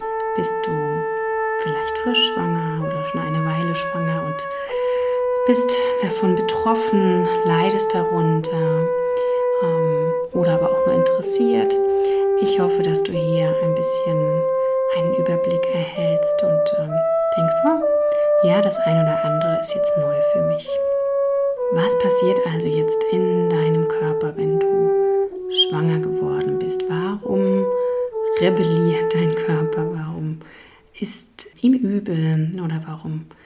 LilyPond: \new Staff \with { instrumentName = "horn" } { \time 4/4 \tempo 4 = 64 a'2. cis''4~ | cis''4 b'4. a'4.~ | a'4 b'2 c''4 | g'2 c''2~ |
c''4 d''4 e''4 d''4 | e''4 d''4 cis''4 b'4 | a'2 g'4 fis'4~ | fis'4 b'4 a'2 | }